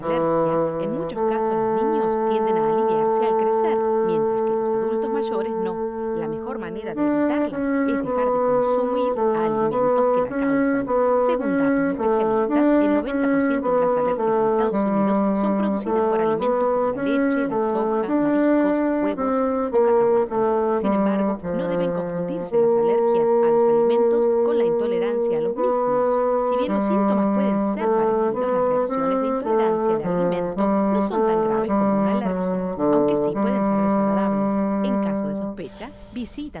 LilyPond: \new Staff \with { instrumentName = "bassoon" } { \time 4/4 \tempo 4 = 54 e4 a2.~ | a2~ a16 d'8 cis'8 b8.~ | b16 a8 b8 cis'8 b8 cis'8 a8 d'8 cis'16~ | cis'16 b8 a8 g4 a8 b8 cis'8 a16~ |
a16 d'4 c'8 ais8 a8 g8 f8.~ | f16 ais2~ ais8. b4 | g4 a8 b8 c'8 a8 f8 g8 | a8 g8 fis8 d8 g2 | }